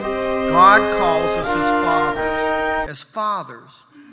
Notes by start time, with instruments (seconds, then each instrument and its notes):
0.00 double bass C4, trombone G4, viola C5, clarinet D#5
0.72 trombone G#4
1.42 double bass D4, trombone F4, viola A#4, clarinet F5
2.14 trombone D#4, double bass D#4, clarinet G5